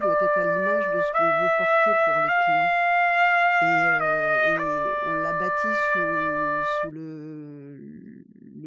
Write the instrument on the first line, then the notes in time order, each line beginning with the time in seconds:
trumpet
0.00 D5
1.13 E5
2.28 F5
4.00 D#5
4.58 D5